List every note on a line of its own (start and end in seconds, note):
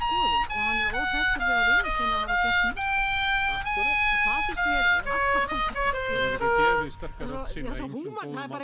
0.00 0.45 A#5
0.49 0.93 G#5
0.93 1.38 F#5
1.39 1.83 F5
1.83 2.27 D#5
2.27 2.72 F5
2.76 3.64 G5
3.64 4.55 G#5
4.56 5.01 F5
5.05 5.48 C#5
5.48 5.70 D#5
5.74 5.93 C#5
5.93 6.38 C5
6.40 6.85 A#4